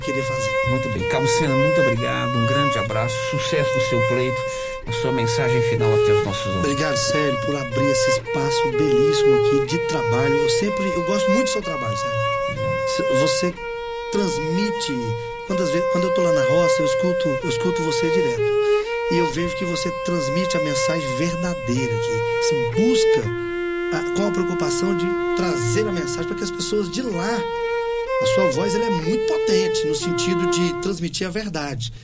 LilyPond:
\new Staff \with { instrumentName = "violin" } { \time 4/4 \tempo 4 = 62 c''4 ais'8 c''8 cis''4 c''4~ | c''4 ais'4 gis'8 cis''4. | c''8 ais'8 gis'4 ais'4 c''4 | cis''4 c''4 ais'2 |
c''2 ais'4 gis'8 ais'8 | c''2~ c''8 ais'4 a'8 | f'1 | ais'4 c''8 ais'8 a'4 f'4 | }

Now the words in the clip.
querer fazer. Muito bem. Cabo Sena, muito obrigado. Um grande abraço. Sucesso no seu pleito. A sua mensagem final aqui aos nossos ouvintes. Obrigado, Célio, por abrir esse espaço belíssimo aqui de trabalho. Eu sempre, eu gosto muito do seu trabalho, Célio. Obrigado. Você transmite, quantas vezes, quando eu estou lá na roça, eu escuto, eu escuto você direto. E eu vejo que você transmite a mensagem verdadeira aqui. Você busca ah, com a preocupação de trazer a mensagem para que as pessoas de lá a sua voz ela é muito potente no sentido de transmitir a verdade.